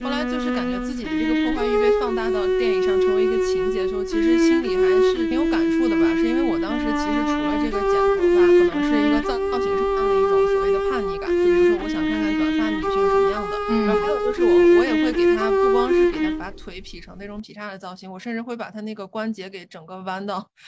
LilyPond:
\new Staff \with { instrumentName = "viola" } { \time 4/4 \tempo 4 = 117 b2 dis'4 gis'4 | fis'1 | e'4 fis'4 e'2~ | e'4 d'2 g'4 |
f'4 d'4 g'2~ | g'2 f'4 dis'4~ | dis'4 g'4 gis'2 | f'4 dis'8 f'8 g'4 f'8 dis'8 | }